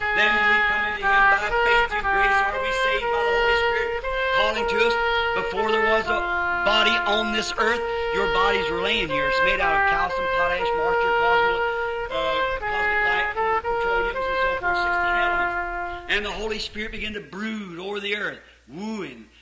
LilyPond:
\new Staff \with { instrumentName = "oboe" } { \time 4/4 \tempo 4 = 119 gis'2 g'8. gis'16 ais'8. gis'16 | g'4 c''4 ais'2 | c''4 ais'2 a'4 | f'2. ais'4~ |
ais'2 c''4 g'4 | c''4 ais'2. | c''4 gis'4. a'8 ais'4 | c''4 f'2. | }